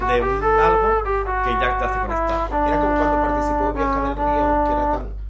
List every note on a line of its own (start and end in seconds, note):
0.00 0.20 F#4
0.21 0.41 G4
0.41 1.04 A4
1.05 1.26 G4
1.26 2.08 F#4
2.08 2.50 E4
2.51 3.74 D4
3.74 4.16 C#4
4.16 4.99 D4